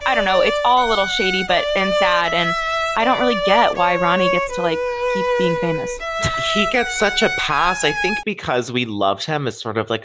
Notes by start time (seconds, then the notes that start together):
0.00 D5
0.76 F#5
1.48 D5
2.23 E5
3.00 D5
3.75 C#5
4.49 B4
6.00 E5
6.74 F#5
7.49 G#5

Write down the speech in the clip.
I don't know. It's all a little shady, but and sad, and I don't really get why Ronnie gets to like keep being famous. He gets such a pass, I think, because we loved him as sort of like